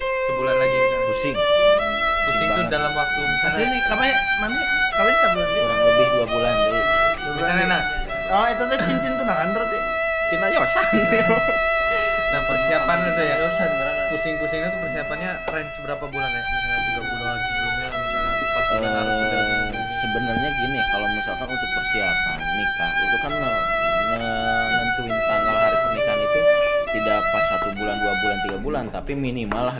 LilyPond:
\new Staff \with { instrumentName = "violin" } { \time 4/4 \tempo 4 = 67 c''4. d''8 e''4 fis''4 | g''4 fis''8 e''8 d''4 dis''8 e''8 | fis''4 e''2.~ | e''1~ |
e''2 g''4 fis''4 | e''4 fis''4 g''2 | fis''4 g''4 e''4 fis''4 | e''4 d''4 e''4 fis''4 | }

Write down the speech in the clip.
sebulan lagi misalnya Pusing. pusing, banget. tuh dalam waktu Asli misalnya nih kapan mana kawin sebulan deh. Kurang lebih dua bulan deh. misalnya nah Oh, itu teh cincin tunangan berarti. Cina Yosan. nah persiapan itu ya. Pusing-pusingnya tuh persiapannya range berapa bulan ya? Misalnya tiga bulan sebelumnya misalnya empat bulan harus sudah Eh, sebenarnya gini kalau misalkan untuk persiapan nikah itu kan ne- ne- nentuin tanggal hari pernikahan itu tidak pas satu bulan dua bulan tiga bulan tapi minimal lah